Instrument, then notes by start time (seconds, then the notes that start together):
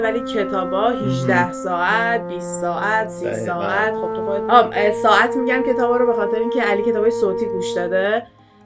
bassoon
0.00 C4
1.87 F3
3.76 A3
4.72 A#3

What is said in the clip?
ولی کتابا 18 مهم. ساعت 20 ساعت 30 دقیقاً. ساعت خب تو اه، ساعت میگم کتابا رو به خاطر اینکه علی کتابای صوتی گوش داده